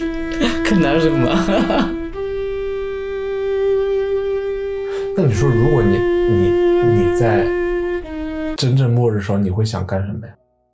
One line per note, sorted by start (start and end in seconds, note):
0.00 2.12 E4
2.13 5.34 G4
5.34 8.02 F4
8.03 8.56 D#4